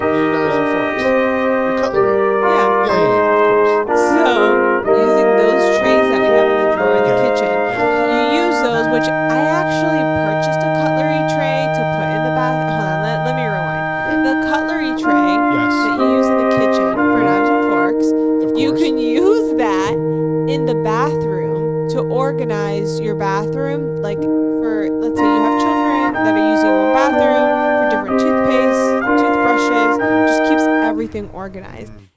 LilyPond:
<<
  \new Staff \with { instrumentName = "trumpet" } { \time 4/4 \tempo 4 = 62 dis''2 d''4 c''4 | ais'4 dis''2 f''4~ | f''4 g''2.~ | g''2.~ g''8 f''8~ |
f''8 dis''4 f''4 g''4.~ | g''1~ | g''2 ais''4 g''4~ | g''4 dis''4 f''4 g''4 | }
  \new Staff \with { instrumentName = "horn" } { \time 4/4 ais'4 c''4 ais'4 gis'4 | f'4 dis'8 f'8 g'4 c''4 | ais'1~ | ais'1~ |
ais'8 c''4 ais'2~ ais'8~ | ais'1~ | ais'2.~ ais'8 c''8 | d''4 c''4 ais'2 | }
  \new Staff \with { instrumentName = "trombone" } { \time 4/4 g'2~ g'8 f'8 dis'4 | d'8 c'8 ais4 dis'2 | d'4 dis'2.~ | dis'2.~ dis'8 f'8~ |
f'8 g'4 f'4 dis'4.~ | dis'1~ | dis'2 f'4 dis'4 | d'4 g'4 f'4 dis'4 | }
  \new Staff \with { instrumentName = "tuba" } { \time 4/4 dis'8 d'8 c'4 g4 gis4 | ais8 gis8 g4 c'8 ais8 gis4 | ais4 dis2.~ | dis2~ dis8 dis'4 d'8~ |
d'8 c'4 d'4 dis'4.~ | dis'8 dis2.~ dis8~ | dis4 dis'4 d'4 dis'4 | b4 c'4 d'4 dis'4 | }
>>